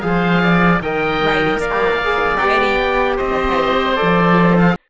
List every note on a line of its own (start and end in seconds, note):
0.00 0.80 F3
0.00 0.80 G#4
0.00 0.42 C5
0.00 0.79 F5
0.42 0.82 D5
0.80 1.57 D#3
0.80 2.00 A#4
0.80 1.59 D#5
0.80 1.61 G5
1.57 2.36 A#3
1.57 3.15 D5
1.57 2.37 F5
2.04 2.41 G#4
2.37 3.19 B3
2.37 3.95 G4
2.37 3.16 G5
3.15 3.99 C4
3.15 4.73 C5
3.15 3.96 D#5
3.95 4.74 A4
3.95 4.55 D5
4.02 4.76 F3
4.58 4.76 F5